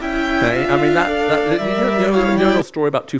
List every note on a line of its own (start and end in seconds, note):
0.00 0.53 C#4
0.00 0.52 E4
0.00 1.06 E5
0.00 0.54 G5
0.52 1.59 D4
0.52 1.05 F4
0.52 1.58 F5
1.06 1.58 A4
1.06 2.12 D5
1.58 2.62 G3
1.58 2.12 A#4
1.58 2.10 E5
2.12 2.62 E4
2.12 2.37 C#5
2.12 2.37 F5
2.37 2.62 D5
2.37 2.62 G5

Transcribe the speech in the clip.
Hey, I mean that that you know you know you know the story about two